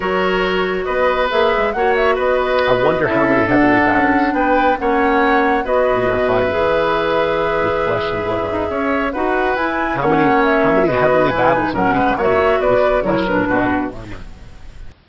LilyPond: <<
  \new Staff \with { instrumentName = "flute" } { \time 4/4 \tempo 4 = 138 cis''2 dis''4 e''4 | fis''8 e''8 dis''2 e''4 | fis''2 g''4 fis''4~ | fis''4 dis''4. e''4.~ |
e''1~ | e''4 fis''4 gis''4 fis''4 | e''4 dis''4 gis''4 fis''4 | e''4 d''4 cis''8 b'4. | }
  \new Staff \with { instrumentName = "oboe" } { \time 4/4 ais'2 b'2 | cis''4 b'2 a'4~ | a'2 b'4 cis''4~ | cis''4 b'2.~ |
b'1 | cis''4 b'2 cis''4~ | cis''4 b'2 ais'8 b'8 | cis''4 b'4 ais'4 fis'4 | }
  \new Staff \with { instrumentName = "clarinet" } { \time 4/4 fis'2. gis'4 | fis'2. e'4 | d'2. cis'4~ | cis'4 fis'2 gis'4~ |
gis'1~ | gis'4 fis'4 e'4 cis'4~ | cis'4 fis'4 e'8 dis'8 cis'4 | fis'2 e'8 d'4. | }
  \new Staff \with { instrumentName = "bassoon" } { \time 4/4 fis2 b4 ais8 gis8 | ais4 b2 cis'4 | d'4 cis'4 b4 ais4~ | ais4 b4 b,4 e4~ |
e2. e'8 dis'8 | cis'4 dis'4 e'4 ais4~ | ais4 b4 e4 fis8 gis8 | ais4 b4 fis4 b,4 | }
>>